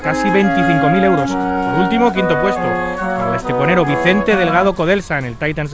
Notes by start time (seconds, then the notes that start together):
0.00 C4 D#4 G#4 G#5
0.41 C#4 F5
0.84 C#3
1.27 F#3 A#4 F#5
2.12 B3 F#4 D#5
2.54 F3 G#4 C#5
2.97 F#3 A#3 F#4
3.19 E4
3.40 B2 B3 D#4 B4
3.82 E3 G#4 C#5
4.26 F#3 A#3 F#4
4.47 E4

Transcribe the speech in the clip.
casi 25.000 euros. Por último, quinto puesto para el esteponero Vicente Delgado Codelsa en el Titans